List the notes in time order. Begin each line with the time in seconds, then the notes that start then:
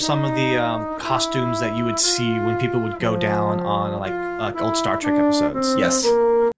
0.00 D#4
1.03 E4
2.02 F4
3.00 F3
4.03 F4
4.53 E4
5.02 D4
5.52 C4
6.02 A#3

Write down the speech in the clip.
some of the um, costumes that you would see when people would go down on like like old Star Trek episodes. Yes.